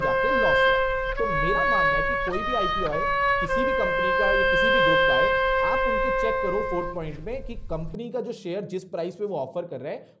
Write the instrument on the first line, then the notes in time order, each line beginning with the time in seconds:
oboe
0.00 C5
1.15 C#5
2.31 D#5
2.91 C#5
3.48 C5